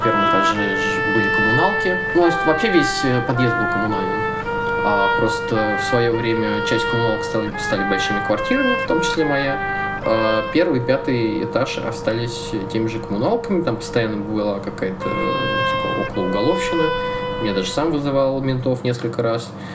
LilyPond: \new Staff \with { instrumentName = "oboe" } { \time 4/4 \tempo 4 = 108 e'4 a'2. | g'2 f'4 a'4 | ais'2 g'4 ais'4~ | ais'4. gis'8 g'4 c''4 |
ais'8 gis'8 g'4 c''4 ais'4~ | ais'1~ | ais'2. c''4~ | c''4 b'2. | }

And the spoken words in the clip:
первом этаже были коммуналки. Ну, есть вообще весь э, подъезд был коммунальным. А просто в свое время часть коммуналок стали, стали большими квартирами, в том числе моя. А первый и пятый этаж остались теми же коммуналками. Там постоянно была какая-то типа околоуголовщина. Меня даже сам вызывал ментов несколько раз